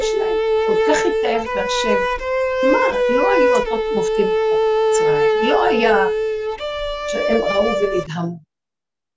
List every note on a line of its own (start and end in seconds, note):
0.00 1.45 A4
1.45 2.18 B4
2.19 2.92 C5
2.92 3.65 B4
3.65 6.58 A4
6.59 8.05 D5